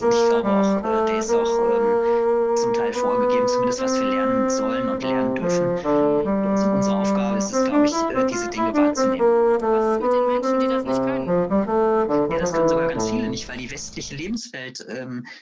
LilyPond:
\new Staff \with { instrumentName = "bassoon" } { \time 4/4 \tempo 4 = 144 ais4 g4 a4 ais4~ | ais2. b4~ | b4 c'2. | c4 f4 d4 g4~ |
g2 c'8 d'8 e'8 c'8 | f'8 e'8 d'8 c'8 ais4 a4 | b4 c'4 c4 f8 g8 | a4 d8 e16 f16 e4 a,4 | }